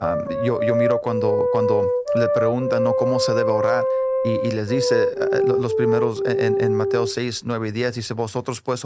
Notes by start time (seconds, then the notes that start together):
0.00 D5
0.25 C#5
0.52 D5
1.04 B4
2.05 D5
2.58 C5
4.66 B4
5.14 G4
5.65 A4
6.14 G4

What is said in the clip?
yo, yo miro cuando, cuando le preguntan ¿no? cómo se debe orar y, les dice eh, los primeros en, Mateo 6, 9 y 10, dice, vosotros pues